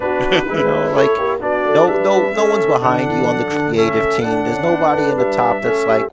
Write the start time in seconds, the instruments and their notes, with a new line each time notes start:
0.00 tuba B3, trombone D4, horn F#4, trumpet B4
0.47 tuba G#3, trombone E4, horn B4
0.92 tuba A3, horn A4, trumpet C#5
1.17 tuba A#3, horn G4
1.40 tuba B3, trombone D4, horn F#4, trumpet D5
1.64 tuba A3
1.87 tuba G3, horn B4, trumpet E5
2.33 tuba A3, trombone C#4, horn A4
2.79 tuba D3, trombone D4, trumpet F#5
3.06 tuba E3
3.28 tuba F#3
3.49 tuba D3
3.75 tuba A3, trombone C#4, trumpet E5
4.21 tuba D4, trombone D4, trumpet F#5
4.45 tuba C#4
4.69 tuba B3, horn B4
4.94 tuba A3
5.15 tuba G3, trumpet E5
5.62 tuba A3, trombone C#4, horn A4
5.86 horn G4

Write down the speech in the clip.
you know, like no no no one's behind you on the creative team. There's nobody in the top that's like,